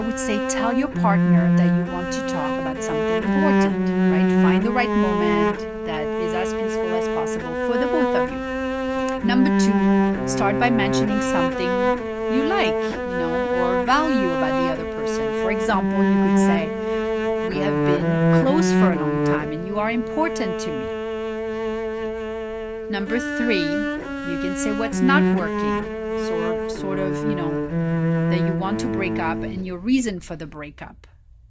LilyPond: \new Staff \with { instrumentName = "cello" } { \time 4/4 \tempo 4 = 65 c'4 f4 c'4 a8 g8 | fis4 gis4 a2 | b4 c'4 g4 c4 | c'8 b8 a4 b4 c'4 |
a4 g4 a4 d8 e8 | fis8 d8 a2.~ | a4 d'4 cis'4 fis8 gis8 | a4 d4 e4 a,4 | }